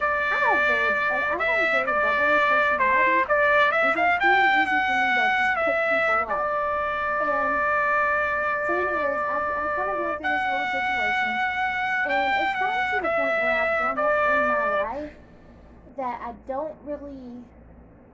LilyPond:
\new Staff \with { instrumentName = "trumpet" } { \time 4/4 \tempo 4 = 129 d''2. e''4 | d''2 c''4 d''4 | e''8 f''8 g''4 fis''2 | e''4. d''2~ d''8~ |
d''1~ | d''2 fis''2~ | fis''2 g''4 fis''4 | e''2 d''2 | }